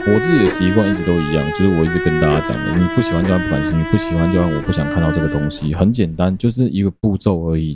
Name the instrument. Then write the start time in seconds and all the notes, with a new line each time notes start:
cello
0.00 F#4
0.52 D#4
0.95 G#4
1.85 F#4
2.37 E4
2.53 D#4
2.77 E4
3.28 D#4
3.71 E4
4.64 D4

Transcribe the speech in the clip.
我自己的习惯一直都一样，就是我一直跟大家讲的，你不喜欢就按不感兴趣，不喜欢就按我不想看到这个东西，很简单，就是一个步骤而已。